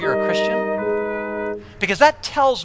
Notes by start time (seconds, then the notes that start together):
0.00 G3 D#4 A#4 D#5
0.77 G#3 G#4 B4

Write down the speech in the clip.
you're a Christian, because that tells